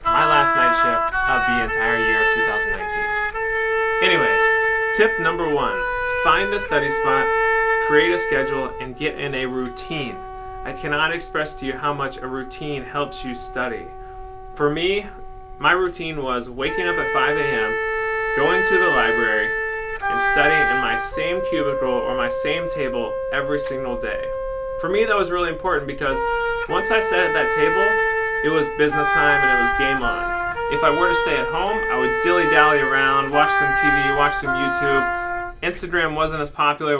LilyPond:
\new Staff \with { instrumentName = "oboe" } { \time 4/4 \tempo 4 = 54 e'4 fis'8 a'4 gis'8 a'4~ | a'4 b'4 a'2 | fis'1~ | fis'2. a'4~ |
a'2 g'4 c''4~ | c''2.~ c''8 ais'8 | a'2 g'4 f'8 ais'8~ | ais'8 a'4. g'4 f'4 | }